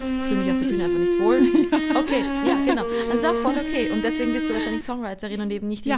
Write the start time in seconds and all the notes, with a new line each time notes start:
0.00 C4
0.69 F4
1.73 D#4
2.06 C#4
2.78 A#3
3.48 D#4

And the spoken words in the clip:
Ich fühle mich auf der ich. Bühne einfach nicht wohl. ja. Okay, ja, genau. Also ist auch voll okay. Und deswegen bist du wahrscheinlich Songwriterin und eben nicht die, ja.